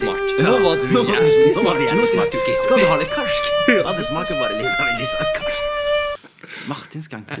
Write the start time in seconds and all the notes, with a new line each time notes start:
0.00 G4
1.14 A4
1.53 A#4
2.30 C5
3.07 D5
3.86 D#5
4.62 F5
4.97 D#5
5.40 D5